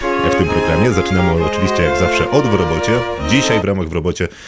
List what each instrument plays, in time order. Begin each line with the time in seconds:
0.00 cello C#4, saxophone F4, violin G#4 C#5
0.42 cello C4, saxophone D#4, violin G#5
0.90 cello C#4, saxophone F4, violin F5
1.14 saxophone G4, violin A#4
1.36 cello G#3, saxophone G#4, violin C5 D#5
1.59 saxophone F#4
1.81 cello A3, saxophone F4, violin F5
2.26 cello A#3, violin A#4 D5
3.17 cello C4, saxophone D#4, violin D#5
3.41 violin A4